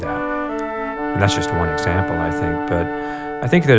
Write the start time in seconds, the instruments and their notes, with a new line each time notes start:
0.00 bassoon B3, clarinet D4, oboe F#4, flute D5
0.47 bassoon A3, oboe A4, flute E5
0.74 clarinet C#4
0.94 bassoon D3, clarinet D4, flute F#5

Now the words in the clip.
that. And that's just one example, I think. But I think that